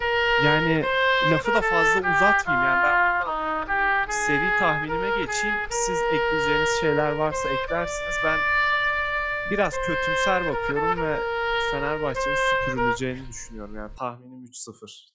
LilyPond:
\new Staff \with { instrumentName = "oboe" } { \time 4/4 \tempo 4 = 148 ais'2 c''4. ais'8 | a'4 g'4 f'2 | dis'4 g'4 gis'2 | ais'4 gis'4 ais'2~ |
ais'2 c''4 d''4~ | d''1 | c''2 ais'8 a'8 ais'4~ | ais'2 c''4. ais'8 | }